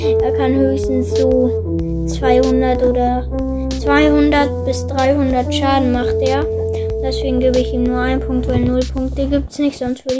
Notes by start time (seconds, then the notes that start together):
0.00 A3
0.53 G#3
1.09 A3
1.64 E3
2.21 A3
2.70 B3
3.30 C4
3.81 A3
4.36 B3
4.89 C#4
5.44 D4
5.98 A3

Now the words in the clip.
Er kann höchstens so 200 oder 200 bis 300 Schaden macht er. Deswegen gebe ich ihm nur einen Punkt, weil 0 Punkte gibt es nicht, sonst würde